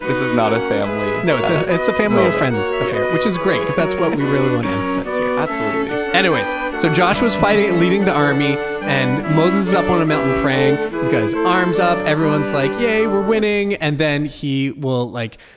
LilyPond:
<<
  \new Staff \with { instrumentName = "trumpet" } { \time 4/4 \tempo 4 = 143 b'4 fis''4 e''2 | dis''4 e''4 fis''8 e''8 dis''4 | cis''2 b'4 cis''4 | d''4 e''4 fis''4 g''4 |
fis''4 e''2 fis''4~ | fis''4 g''8 fis''8 e''4 d''4 | e''4 fis''4 b'4 c''4 | d''4 b'2 a'4 | }
  \new Staff \with { instrumentName = "violin" } { \time 4/4 fis'2 b'4 cis''4 | b'2 cis''4 b'4~ | b'4 ais'4 fis'4 ais'4 | fis'4 a'2 b'4 |
fis'4 b'4 a'2~ | a'4 b'4 e'4 a'4 | g'4 a'4 gis'4 a'4~ | a'4 g'2~ g'8 fis'8 | }
  \new Staff \with { instrumentName = "viola" } { \time 4/4 dis'4 cis'4 gis'4 fis'4~ | fis'4 gis'4 fis'2 | gis'4 fis'8 e'8 d'4 cis'4 | b4 cis'4 d'2~ |
d'2 cis'4 d'4~ | d'2 cis'4 d'4 | cis'4 a4 e'2 | d'2.~ d'8. c'16 | }
  \new Staff \with { instrumentName = "bassoon" } { \time 4/4 b4 ais4 gis4 ais4 | b4 ais8 gis8 ais4 b4 | e4 fis4 b,4 fis4 | b4 a4 d'8 cis'8 b4 |
a4 g2 fis8 e8 | d4 g2 fis4 | e4 d4 e4 a4 | fis4 g4 g,4 d4 | }
>>